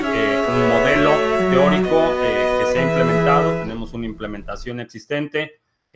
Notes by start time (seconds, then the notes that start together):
0.00 C#4 G#4 C#5 E5
0.44 B3
0.94 A3 F#4
1.39 F#3
1.83 B3 B4 D#5
2.75 E3 G#4 E5